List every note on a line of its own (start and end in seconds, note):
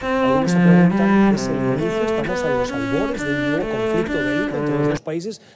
0.01 0.46 C4
0.46 0.90 F3
0.90 1.35 G3
1.36 1.78 C3
1.78 2.24 A3
2.27 2.68 B3
2.68 3.14 C#4
3.17 3.61 D4
3.61 4.06 A3
4.07 4.50 D4
4.50 4.95 D3